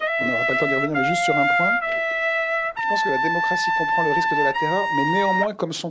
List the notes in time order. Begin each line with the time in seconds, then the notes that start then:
0.00 E5
0.94 F5
1.81 E5
2.76 A5
4.54 A#5